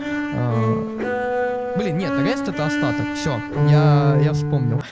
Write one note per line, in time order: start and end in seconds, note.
0.00 0.49 D4
0.49 1.00 A3
1.03 2.01 B3
2.01 2.51 C#4
2.52 3.53 D4
3.55 4.81 D3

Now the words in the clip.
э, блин, нет, REST это остаток. Все, я я вспомнил.